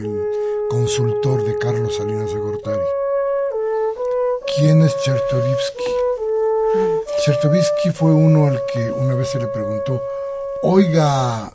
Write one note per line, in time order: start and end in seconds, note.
0.00 2.63 G#4
2.63 3.51 C#5
3.51 3.95 A4
3.96 4.40 B4
4.42 5.74 C#5
5.74 6.17 B4
6.17 7.05 A4
7.06 7.94 D5
7.96 11.49 C#5